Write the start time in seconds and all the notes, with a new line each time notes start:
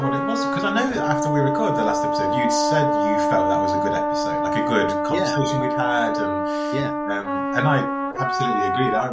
0.00 C#4
0.91 D4
7.24 C#4
8.15 F#4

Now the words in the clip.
what it was because I know after we recorded the last episode, you'd said you felt that was a good episode, like a good conversation we'd had, and yeah, um, and I absolutely agreed. I